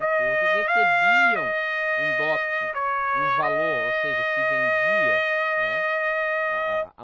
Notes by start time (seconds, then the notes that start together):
0.00 D#5
0.67 F5
1.35 D#5
2.74 C#5
3.41 D#5